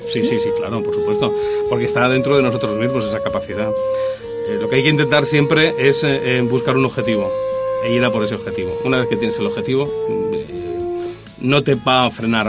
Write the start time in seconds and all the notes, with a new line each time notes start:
0.00 A#4
0.69 G#4
2.07 C#5
3.48 C5
4.20 A#4
6.95 C5
8.35 A#4
9.76 A4
10.48 F4